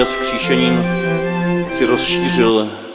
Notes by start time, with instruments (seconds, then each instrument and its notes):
0.00 cello C4, viola G4, violin C5 E5
0.41 cello F3, viola A4, violin F5
0.82 viola G4, violin G5
1.03 cello E3
1.22 cello F3, violin A5
1.44 viola F4
1.68 cello C3, viola E4, violin G5
2.07 cello F3, viola F4, violin A5
2.31 viola E4